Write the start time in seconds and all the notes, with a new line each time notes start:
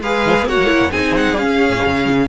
0.00 G#3 G#4 B4 F5
0.45 A#3 F#4 C#5 F#5
0.66 E4
0.91 C4 D#4 G#4 G#5
1.16 F#5
1.37 C#4 F5
1.84 C#3